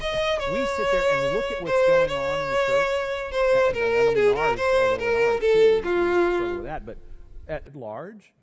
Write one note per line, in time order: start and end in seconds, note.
0.00 0.39 D#5
0.39 1.64 C#5
1.66 2.07 C5
2.07 3.31 C#5
3.31 3.73 C5
3.73 4.15 A#4
4.15 4.35 G#4
4.35 4.56 A#4
4.56 4.98 C5
4.98 5.40 A#4
5.41 5.82 A4
5.84 6.67 F4